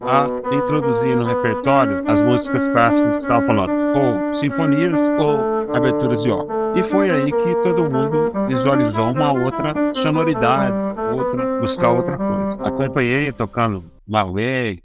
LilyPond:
\new Staff \with { instrumentName = "bassoon" } { \time 4/4 \tempo 4 = 148 b,4 b4 ais4 b4 | cis'4 d'4 cis'4 d'4 | cis'4 d'2 cis'4 | d'4 a4 d2 |
a4 d'8 c'8 ais4. a8 | ais8 g8 c'8 d'8 e'8 c'8 f'8 e'8 | d'8 c'8 b8 a8 g4 a8 b8 | c'4 f4 g4 c4 | }